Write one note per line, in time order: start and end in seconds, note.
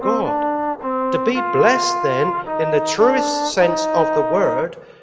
0.00 0.23 C4
0.23 0.78 D4
0.82 1.34 C4
1.34 2.44 F4
2.45 2.98 D#4
2.98 3.53 D4
3.60 4.66 D#4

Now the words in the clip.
God. To be blessed, then, in the truest sense of the word,